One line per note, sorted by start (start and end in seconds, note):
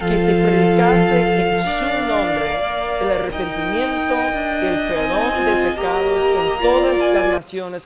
0.00 1.64 F3
0.00 1.63 F4
0.00 1.64 A4
0.00 3.29 F5
1.63 2.46 D4
1.63 4.92 A#4
1.63 3.29 D5
2.46 3.28 A#3
3.30 4.33 D#4
3.30 6.60 D#5
3.30 4.94 G5
4.33 4.95 D4
4.92 5.74 C4
4.92 5.33 D#4
4.92 5.77 G#5
5.34 5.75 F4
5.74 7.38 A#3
5.74 6.58 G4
5.74 6.99 A#5
6.59 7.38 F4
6.59 7.38 D5
6.99 7.38 G#5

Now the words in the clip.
que se predicase en su nombre el arrepentimiento el perdón de pecados en todas las naciones,